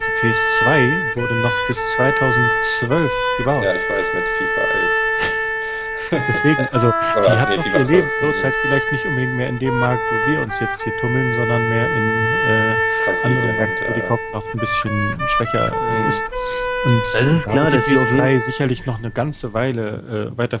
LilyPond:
\new Staff \with { instrumentName = "oboe" } { \time 4/4 \tempo 4 = 103 a'2 b'4 a'4~ | a'4 b'4 a'2~ | a'2~ a'8 gis'4 e'8~ | e'8 fis'8 gis'8 a'2~ a'8~ |
a'8 ais'8 a'4 g'8 a'4.~ | a'1~ | a'4 d''8 cis''8 d''8 e''8 a'4 | b'2 a'2 | }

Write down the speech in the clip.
Die PS2 wurde noch bis 2012 gebaut. Ja, ich weiß, mit FIFA 11. Deswegen, also die hat noch ihr Leben, bloß halt vielleicht nicht unbedingt mehr in dem Markt, wo wir uns jetzt hier tummeln, sondern mehr in äh, anderen Märkten, wo die Kaufkraft ein bisschen schwächer äh, mhm. ist. Und das ist da klar, wird die PS3 sicherlich noch eine ganze Weile äh, weiter